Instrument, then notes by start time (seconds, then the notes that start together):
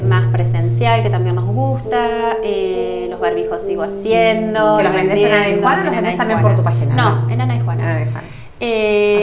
tuba
0.00 A#2
1.83 A3
2.72 A#3
3.17 A3
3.61 G3
4.10 F3
4.52 D#3
5.44 F3
6.35 A#2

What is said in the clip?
más presencial que también nos gusta, eh, los barbijos sigo haciendo. ¿Que los vendés en Ana y Juana o los vendés también por tu página, No, no? en Ana y Juana. Ana y Juana. Eh, o